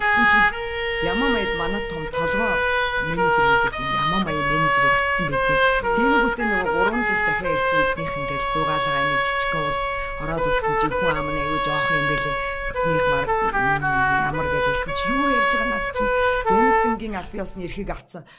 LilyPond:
\new Staff \with { instrumentName = "oboe" } { \time 4/4 \tempo 4 = 113 gis'4 ais'2. | b'2 ais'4 dis''4 | cis''2 c''4 ais'4 | gis'8 ais'8 gis'4 c''4 cis''4~ |
cis''2.~ cis''8 b'8 | a'8 b'8 cis''2. | b'4 a'8 g'8 fis'4 b'4 | cis''2 b'4 a'4 | }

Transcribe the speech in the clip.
Тэгсэн чинь Ямаа маяд манай том толгоо менежер хийжсэн ямаа маяа менежерээр очсон байдгийн. Тэгэнгүүтээ нөгөө 3 жил захиа ирсэн эднийх ингээл гуйгаалгаа нэг жижигхэн ус ороод үтсэн чи хүн аам нь аягүй жоох юм бэлээ. Эднийх баг ямар гэд хэлсэн чи юу ярьж байгаа над чинь Бенетингийн аль биесны эрхийг авцсан.